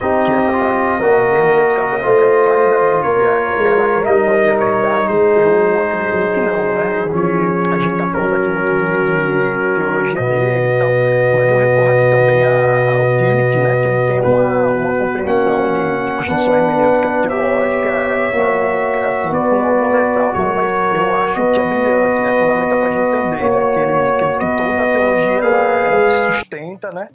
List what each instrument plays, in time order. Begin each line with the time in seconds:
0.00 tuba C4, trombone D#4, horn G4, trumpet D#5
0.52 trombone F4
0.99 tuba A#3, trombone F#4, horn A#4
2.02 tuba A3, trombone F4, horn C5
3.02 tuba A#3, horn A#4, trumpet C#5
3.57 tuba G#3
4.03 tuba G3, trombone D#4, trumpet D#5
4.59 trumpet C#5
5.07 tuba G#3, horn G#4, trumpet C5
6.11 tuba F#3
7.11 tuba F3, trombone C#4, trumpet C#5
8.13 tuba F#3, horn F#4, trumpet A#4
10.15 tuba B2, trombone B3, trumpet D#5
14.23 tuba B3, trumpet B4
15.25 tuba A#3, trombone C#4, trumpet F#5
16.26 tuba B3, trombone D4, horn B4
17.29 trombone G4, horn C#5, trumpet E5
18.31 tuba A#3, trombone F#4
19.31 tuba B3, horn B4, trumpet D5
20.33 tuba F#3, horn A#4, trumpet C#5
21.34 tuba B3, horn B4, trumpet D#5
23.38 tuba A#3, horn C#5, trumpet C#5
24.38 tuba B3, horn B4, trumpet D#5
25.41 tuba A#3, trombone G#4, trumpet F5
25.90 tuba G#3